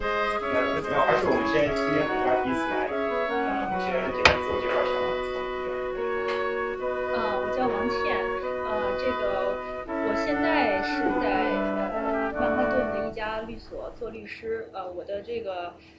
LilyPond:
<<
  \new Staff \with { instrumentName = "flute" } { \time 4/4 \tempo 4 = 146 dis''4 e''4 dis''4 cis''4 | e''4 fis''4 gis''4 e''4 | fis''4. e''8 dis''2~ | dis''2~ dis''8 cis''4.~ |
cis''8 dis''2 cis''4.~ | cis''8 dis''2.~ dis''8 | e''4 fis''2. | e''2 d''2 | }
  \new Staff \with { instrumentName = "oboe" } { \time 4/4 c''4 cis''4 c''4 gis'4 | cis''4. b'4. cis''4~ | cis''4 b'8 ais'8 b'2~ | b'2~ b'8 cis''4.~ |
cis''8 b'2 cis''4.~ | cis''8 b'2.~ b'8 | a'2. b'4~ | b'4 a'8 g'8 fis'2 | }
  \new Staff \with { instrumentName = "clarinet" } { \time 4/4 gis'2~ gis'8 fis'8 e'4 | gis'4 fis'4 e'8 fis'8 gis'4 | cis'4 fis'2.~ | fis'1~ |
fis'1~ | fis'1 | e'4 d'2.~ | d'4 cis'4 a2 | }
  \new Staff \with { instrumentName = "bassoon" } { \time 4/4 gis4 cis'4 gis4 cis4 | cis'4 dis'4 e'8 dis'8 cis'8 b8 | ais8 gis8 fis4 b2~ | b2~ b8 ais4.~ |
ais8 b2 ais4.~ | ais8 b2.~ b8 | cis'4 d'4. cis'8 b8 a8 | g4 a4 d2 | }
>>